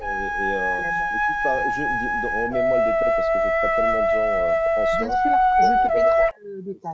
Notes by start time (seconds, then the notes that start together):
0.00 G#5
2.52 E5
5.06 F#5
5.88 E5